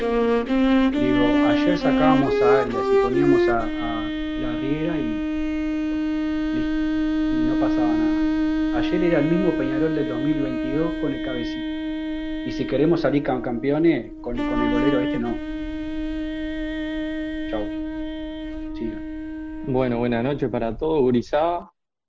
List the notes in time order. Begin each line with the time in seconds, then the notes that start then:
0.00 A#3
0.47 C4
0.92 D4
1.80 C4
2.23 G#4
2.72 G4
3.13 F4
3.57 D#4
14.36 D4
15.23 D#4